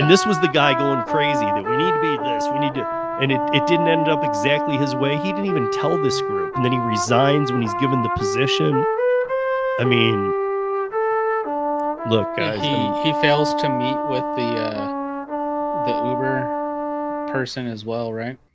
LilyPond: \new Staff \with { instrumentName = "trombone" } { \time 4/4 \tempo 4 = 110 fis'4 e'4 d'4 a'4 | d'4 e'4 d'2~ | d'2 g'2 | f'4 g'4 f'4 g'4 |
a'8 b'8 c''4 g'2 | a'4 d'4 e'4 d'4~ | d'2. cis'4 | d'1 | }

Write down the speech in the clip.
And this was the guy going crazy that we need to be this, we need to, and it, it didn't end up exactly his way. He didn't even tell this group. And then he resigns when he's given the position. I mean, look, guys. He he fails to meet with the uh the Uber person as well, right?